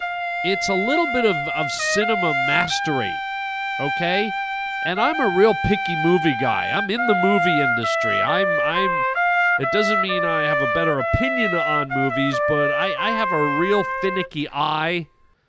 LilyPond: \new Staff \with { instrumentName = "trumpet" } { \time 4/4 \tempo 4 = 134 f''1 | dis''8 f''4. g''2~ | g''2. f''8 g''8~ | g''2.~ g''8 f''8~ |
f''4. e''4 d''4 c''8~ | c''8 f''4 e''4 d''4.~ | d''8 e''2 f''8 e''8 d''8~ | d''4 c''2. | }